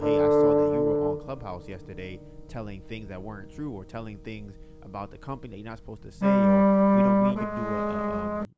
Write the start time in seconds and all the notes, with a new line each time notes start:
0.00 D3
1.13 D#3
6.20 G3
7.34 G#3